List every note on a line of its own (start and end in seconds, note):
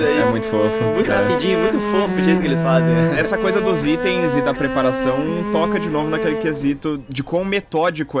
0.00 0.35 B3
0.35 1.04 A3
1.07 1.42 B3
1.42 1.73 A3
1.73 2.06 G#3
2.06 2.41 F#3
2.45 3.14 E3
3.14 3.84 A3
3.84 4.54 B3
4.56 5.25 C4
5.25 5.90 G#3
5.90 6.60 A3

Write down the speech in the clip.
Fofo, e é muito fofo. Muito é. rapidinho, muito fofo o jeito que eles fazem. Essa coisa dos itens e da preparação toca de novo naquele quesito de quão metódico